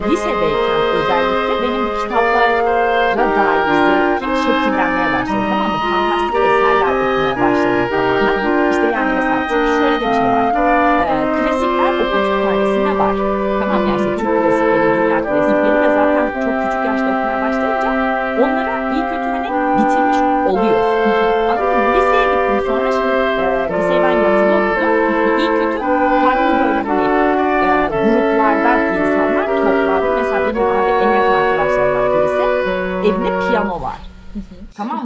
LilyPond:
<<
  \new Staff \with { instrumentName = "flute" } { \time 4/4 \tempo 4 = 57 dis''2 f''4 g''4 | gis''4 ais''4. gis''4 g''8~ | g''4. f''4 dis''8 d''4~ | d''4. c''4 d''4 e''8~ |
e''2 f''8 g''4 f''8~ | f''4. e''4 d''4 c''8~ | c''8 g''4 fis''4 e''4.~ | e''4 fis''4 d''4 cis''4 | }
  \new Staff \with { instrumentName = "oboe" } { \time 4/4 c''2 d''8 c''8 ais'4 | c''8 d''8 dis''4 d''8 dis''8 ais'4~ | ais'8 dis''4. d''8 c''4.~ | c''8 b'4 a'4 g'4.~ |
g'2.~ g'8 c''8~ | c''8 d''4 c''4 a'4.~ | a'8 b'4 a'8 d''8 a'4. | ais'8 b'8 cis''4. b'4 ais'8 | }
  \new Staff \with { instrumentName = "clarinet" } { \time 4/4 gis'2. g'8 f'8 | dis'4. f'8 g'4 f'8 g'8 | f'8 dis'8 d'8 c'8 d'8 dis'8 f'8 g'8~ | g'4 f'8 e'4 d'4 c'8~ |
c'2~ c'8 d'4 a'8~ | a'8 g'2 f'4 e'8~ | e'8 d'8 e'8 fis'4 a'8 e'8 fis'8 | g'4 fis'2. | }
  \new Staff \with { instrumentName = "bassoon" } { \time 4/4 gis8 ais8 c'8 gis8 ais4 dis'8 d'8 | c'4 g8 gis8 ais8 c'8 d'8 dis'8 | d'8 c'8 ais8 a8 b8 c'4 g8~ | g4. a4 b4 c'8~ |
c'2~ c'8 b4 a8~ | a8 b4 c'4 f8 g8 a8~ | a8 b8 cis'8 d'4 cis'4 d'8 | cis'8 b8 ais4 b4 fis4 | }
>>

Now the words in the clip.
lisedeyken özellikle benim bu kitaplara dair zevkim şekillenmeye başladı. Hı hı. tamam mı? Fantastik eserler okumaya başladım tamamen. Hı hı. İşte yani mesela çünkü şöyle de bir şey var. Eee, klasikler okul kütüphanesinde var. Tamam mı? Yani işte Türk klasikleri, dünya klasikleri ve zaten çok küçük yaşta okumaya başlayınca onlara iyi kötü hani bitirmiş oluyorsun. Hı hı. Anladın mı? Liseye gittim sonra şimdi eee liseyi ben yatılı okudum. Hı hı. iyi kötü farklı böyle hani e, gruplardan insanlar toplandı. Mesela benim abi en yakın arkadaşlarımdan birisi evinde piyano var. Hı hı. Tamam